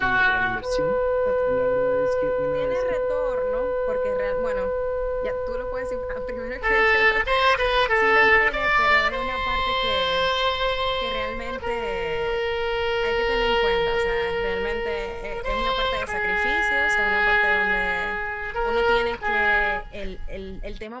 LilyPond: \new Staff \with { instrumentName = "oboe" } { \time 4/4 \tempo 4 = 97 fis'4 b'2.~ | b'1~ | b'2~ b'8. a'4 c''16~ | c''16 b'8 a'4 d''4 c''4~ c''16~ |
c''2~ c''8. ais'4~ ais'16~ | ais'1~ | ais'4 c''4 gis'2~ | gis'2 ais'4 gis'4 | }